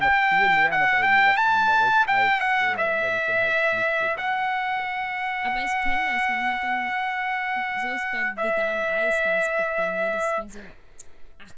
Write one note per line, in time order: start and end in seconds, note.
0.00 0.70 G5
0.71 1.02 F#5
1.02 1.36 G5
1.36 2.06 A5
2.07 2.40 G5
2.40 2.75 F#5
2.77 4.17 E5
4.17 8.35 F#5
8.36 10.46 E5